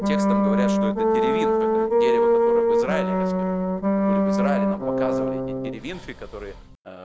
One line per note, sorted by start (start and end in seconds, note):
0.00 0.94 G3
0.94 1.89 A3
1.89 2.84 A#3
2.86 3.81 F#3
3.81 4.76 G3
4.78 5.74 C3